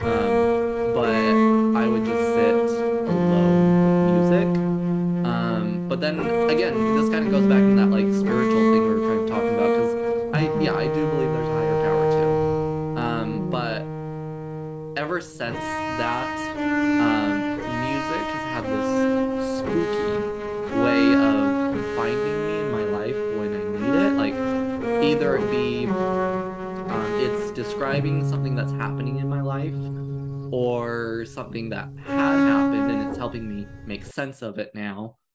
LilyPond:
\new Staff \with { instrumentName = "double bass" } { \time 4/4 \tempo 4 = 58 ais4 a4 ais4 f4~ | f2 ais8 a8 g4 | a4 ais4 dis2~ | dis2. dis'4 |
d'4 dis'4 c'4 gis4 | cis'4 gis2 cis'8 c'8 | ais8 gis8 fis4 gis4 cis4~ | cis2. cis'4 | }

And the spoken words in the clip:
Um, but I would just sit alone with music. Um, but then again, this kind of goes back in that like spiritual thing we were kind of talking about because I, yeah, Mhm. I do believe there's a higher power too. Um, Mhm. but ever since that, um, music has had this spooky way of finding me in my life when I need it. Like either Mhm. it be um it's describing something that's happening in my life or something that had happened and it's helping me make sense of it now.